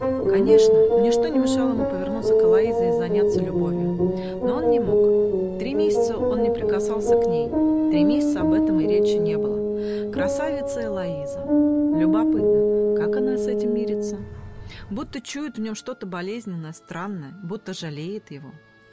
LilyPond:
\new Staff \with { instrumentName = "tuba" } { \time 4/4 \tempo 4 = 136 c'8 g8 a4 ais4 c'4 | cis'4 a4 ais4 gis8 fis8 | f4 fis4 b8 ais8 gis4 | fis4 gis8 ais8 b8 ais8 gis4 |
ais4 dis'4 d'4 dis'4 | gis2. cis'4~ | cis'2 d'4 dis'4 | gis1 | }